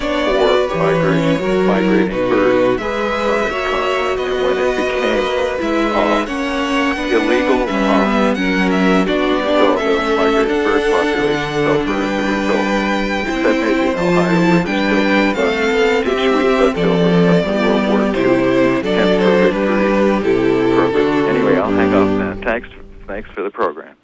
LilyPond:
<<
  \new Staff \with { instrumentName = "violin" } { \time 4/4 \tempo 4 = 86 d''4 cis''2 b'4 | e''2 dis''2 | e''4 fis''2 e''4 | fis''8 e''8 d''4 e''4 fis''4~ |
fis''4 g''2. | a''4 g''4 f''4 e''4 | d''2 c''4 d''8 c''8 | b'4 a'2 g'4 | }
  \new Staff \with { instrumentName = "violin" } { \time 4/4 cis''8 b'4. ais'4 fis'4 | b'4 cis''4 b'2~ | b'4 cis''4 b'2 | ais'4 fis'8 d'8 a'2~ |
a'4 b'2 c''4~ | c''4 b'4 a'4 g'4 | a'4 g'2 a'4 | g'2 fis'4 d'4 | }
  \new Staff \with { instrumentName = "viola" } { \time 4/4 d'8 fis'8 g'8 cis'8 fis'8 e'8 dis'4 | gis'4 fis'2. | e'8 dis'8 cis'4 d'4 cis'8 b8 | cis'4 d'8 g'8 cis'4 d'4~ |
d'2. e'4 | f'8 e'8 d'4 c'2~ | c'4 b4 e'4 d'4~ | d'4 e'4 d'8 c'8 b4 | }
  \new Staff \with { instrumentName = "cello" } { \time 4/4 b4 e4 fis4 b,4 | gis4 ais4 b4 ais4 | gis4 ais4 b4 g4 | fis4 b4 a4 d'4 |
d4 g2 c'4 | f4 g4 a8 b8 c'4 | f4 g4 c4 fis4 | g4 c4 d4 g,4 | }
>>